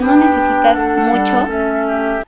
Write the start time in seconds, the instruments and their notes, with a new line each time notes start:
0.00 bassoon B3, clarinet D4, oboe G4, flute G5
0.73 bassoon A3, oboe A4, flute F#5
1.11 bassoon G3
1.45 bassoon A3, clarinet C#4, flute E5
1.87 oboe G4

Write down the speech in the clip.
no necesitas mucho,